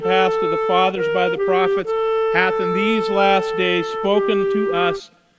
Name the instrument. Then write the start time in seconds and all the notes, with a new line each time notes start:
clarinet
0.00 A4
0.95 A#4
1.36 G4
1.83 A4
4.10 G4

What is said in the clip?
past to the fathers by the prophets, hath in these last days spoken to us